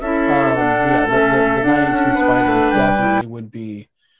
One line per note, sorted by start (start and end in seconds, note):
0.00 0.54 C#4
0.00 0.56 E4
0.00 2.14 A4
0.00 0.54 E5
0.54 1.06 D4
0.54 1.08 D4
0.54 1.07 F#5
1.06 1.61 A3
1.06 1.60 C#4
1.06 1.63 E5
1.61 1.88 D4
1.61 2.98 D4
1.61 2.70 F#5
1.91 2.17 C#4
2.14 2.44 B3
2.14 3.21 B4
2.45 2.72 A3
2.70 3.21 G3
2.70 3.21 G5
2.98 3.21 E4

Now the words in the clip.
um, yeah, the, the, the 918 Spider definitely would be